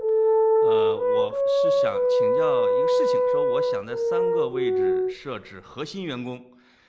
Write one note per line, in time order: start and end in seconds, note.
0.00 0.96 A4
0.96 1.29 B4
1.29 1.91 C#5
1.91 3.85 B4
3.88 4.50 A#4
4.50 5.15 F#4